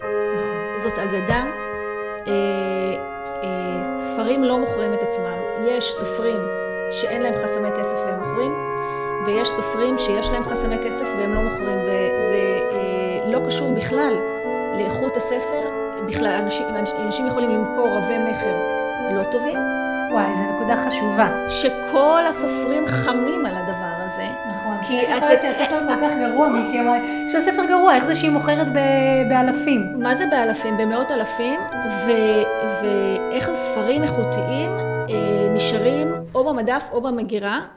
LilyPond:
<<
  \new Staff \with { instrumentName = "trumpet" } { \time 4/4 \tempo 4 = 53 dis''2 f''2~ | f''4~ f''16 dis''2 cis''8.~ | cis''4~ cis''16 fis''8 e''8 dis''4 e''8.~ | e''2~ e''16 fis''4. g''16~ |
g''4 a''16 g''8 a''4 g''4 e''16~ | e''8. a''4. g''8 fis''4~ fis''16~ | fis''2~ fis''8 g''8 a''4 | g''4 fis''2 e''4 | }
  \new Staff \with { instrumentName = "horn" } { \time 4/4 c''2 cis''2~ | cis''2~ cis''16 c''4 gis'8.~ | gis'4~ gis'16 fis'2 gis'8.~ | gis'16 a'2. b'8.~ |
b'16 c''8 d''2. c''16~ | c''16 ais'8 a'2.~ a'16~ | a'1 | b'8 cis''8 a'8 c''8 b'8 a'8 gis'4 | }
  \new Staff \with { instrumentName = "trombone" } { \time 4/4 gis'1 | ais'2~ ais'16 gis'8 fis'8 f'8.~ | f'16 e'8 dis'8 cis'4 b4.~ b16~ | b16 cis'8 d'8 e'8 cis'8 d'4.~ d'16~ |
d'4~ d'16 e'8 f'4 g'4~ g'16~ | g'8. e'2 d'4~ d'16~ | d'2. e'4~ | e'2 dis'4 b4 | }
  \new Staff \with { instrumentName = "tuba" } { \time 4/4 gis2 cis'4~ cis'16 c'8. | ais8. gis8 fis4 gis4 cis8.~ | cis16 cis'8 b8 ais4 b8 a8 gis8 e16~ | e16 a8 b8 cis'8 a8 d'8 cis'8 b8.~ |
b16 a8 b8 c'8 d'8 c'8 b4 c'16~ | c'8. cis'2 d'4~ d'16~ | d'8. d4~ d16 d'4 cis'4 | b8 a8 b4 b,4 e4 | }
>>